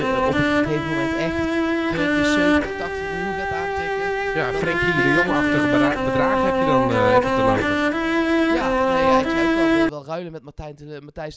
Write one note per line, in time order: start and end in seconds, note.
0.00 0.32 C4
0.32 0.64 D4
0.64 1.95 E4
1.96 2.62 D4
2.64 4.62 G4
4.64 5.26 F4
5.26 5.92 D4
5.94 6.91 C4
6.91 7.23 B3
7.23 7.56 C4
7.61 7.92 D4
7.92 8.58 E4
8.59 9.23 C4
9.23 9.89 E4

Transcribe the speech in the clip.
op een gegeven moment echt de, de 70, 80 miljoen gaat aantikken. Ja, Frenkie de Jong-achtige bedragen heb je, dan, eh, heb je het dan over. Ja, nee, ja, ik zei ook al, we willen wel ruilen met Martijn te, Matthijs